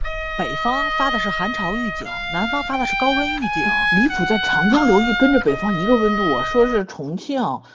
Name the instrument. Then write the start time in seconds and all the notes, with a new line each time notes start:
oboe
0.03 D#5
2.05 F5
2.72 G5
3.41 G#5
4.09 F#5
4.75 F5
5.47 D#5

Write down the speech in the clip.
北方发的是寒潮预警，南方发的是高温预警。离谱在长江流域跟着北方一个温度啊，说是重庆、